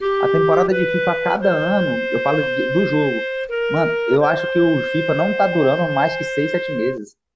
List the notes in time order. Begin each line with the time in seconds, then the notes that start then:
0.00 G4
0.70 B4
1.40 C5
3.49 A#4
4.19 C5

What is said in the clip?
A temporada de FIFA a cada ano, eu falo de- do jogo. Mano, eu acho que o FIFA não tá durando mais que seis, sete meses.